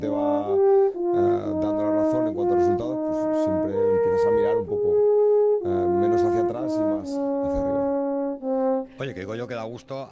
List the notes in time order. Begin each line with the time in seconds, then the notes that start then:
0.00 D4
0.45 G4
0.94 F4
1.41 D#4
2.34 F4
2.79 D#4
3.71 A#4
4.67 G#4
5.60 F4
6.55 D#4
7.00 C#4
8.40 C4